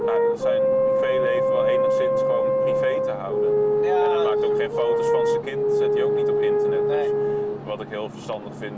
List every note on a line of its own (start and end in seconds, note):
0.00 0.36 A#4
0.39 3.26 C5
3.26 4.71 G#4
4.71 5.43 A#4
5.43 7.60 G#4